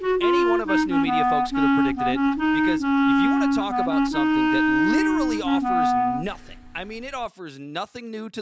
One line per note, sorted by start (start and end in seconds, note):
0.00 0.18 F#4
0.18 0.62 F4
0.64 0.86 D#4
0.87 1.05 C#4
1.05 1.48 B3
1.50 1.94 C#4
1.94 2.13 B3
2.13 2.34 C#4
2.36 2.78 D#4
2.78 3.65 C#4
3.67 3.86 B3
3.86 4.08 C#4
4.10 5.40 D#4
5.42 5.60 C#4
5.60 6.25 B3